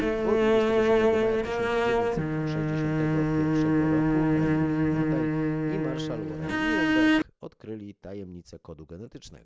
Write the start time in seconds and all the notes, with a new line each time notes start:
0.00 A3
1.44 A#3
2.16 D#3
6.49 D#4